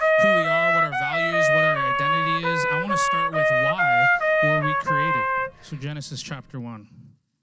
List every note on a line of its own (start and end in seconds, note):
0.00 0.44 D#5
0.44 0.88 E5
0.91 1.12 F#5
1.12 1.32 E5
1.32 1.75 D#5
1.75 2.41 C#5
2.43 2.87 B4
2.88 3.32 C#5
3.32 3.76 D#5
3.77 4.19 F5
4.19 4.61 D#5
4.61 4.83 C#5
4.86 5.52 C5